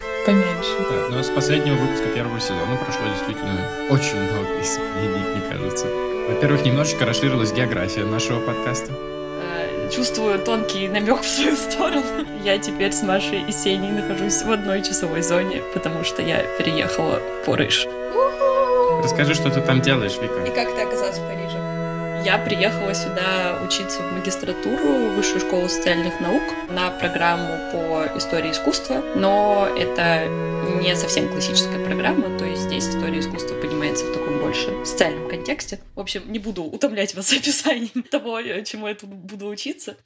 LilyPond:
<<
  \new Staff \with { instrumentName = "violin" } { \time 4/4 \tempo 4 = 54 e''4 fis''4 g''4 fis''4 | e''4 d''2 cis''4 | d''2 e''4 fis''4~ | fis''2 e''2 |
dis''4 e''4 dis''4 e''4~ | e''2 fis''4 gis''4 | fis''4 e''4 dis''4 cis''4~ | cis''2 b'2 | }
  \new Staff \with { instrumentName = "violin" } { \time 4/4 c''8 b'8 a'4 b'4 a'4~ | a'4 b'2 a'4~ | a'1~ | a'4. b'8 cis''2 |
b'1~ | b'4 cis''4 b'2 | cis''2~ cis''8 b'4.~ | b'4 ais'4 fis'2 | }
  \new Staff \with { instrumentName = "viola" } { \time 4/4 a'8 g'8 fis'8 e'8 d'2 | cis'4 fis'4 e'2 | fis'2 cis'4 d'4~ | d'8 e'8 fis'2.~ |
fis'4 gis'4 fis'4 gis'4~ | gis'2 fis'4 e'8 dis'8 | cis'2 dis'8 fis'8 gis'4 | fis'4. e'8 dis'2 | }
  \new Staff \with { instrumentName = "cello" } { \time 4/4 a4 d'8 cis'8 b8 cis'8 d'4 | a4 b8 a8 gis4 a4 | d2 a4 d4~ | d4 d'4 ais2 |
b4 e4 b4 e4~ | e4 cis'4 dis'4 e'4 | ais2 b4 e4 | fis4 fis,4 b,2 | }
>>